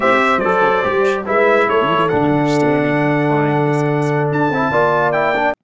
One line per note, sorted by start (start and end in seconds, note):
0.00 0.43 C4
0.00 0.40 G4
0.00 1.25 C5
0.00 0.39 E5
0.39 0.85 F#3
0.39 0.83 A4
0.39 1.23 D5
0.83 1.27 G3
0.83 1.25 G4
1.26 1.68 G#3
1.26 2.10 E4
1.26 1.68 B4
1.26 1.69 E5
1.68 2.10 A3
1.68 4.70 A4
1.68 2.09 C#5
2.09 4.32 D3
2.09 4.52 D4
2.09 4.29 F#5
4.31 4.50 D4
4.31 5.12 A5
4.50 4.71 C4
4.50 4.72 E4
4.70 5.54 A#3
4.70 5.13 F4
4.70 5.54 D5
5.12 5.34 E4
5.12 5.54 G5
5.35 5.54 D4